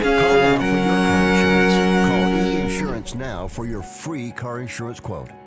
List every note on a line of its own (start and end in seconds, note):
0.00 2.85 C#4
0.00 0.32 C#4
0.00 0.57 G#4
0.00 0.58 F5
0.32 0.60 C#3
0.58 2.87 F#3
0.58 2.86 A#4
0.58 2.85 F#5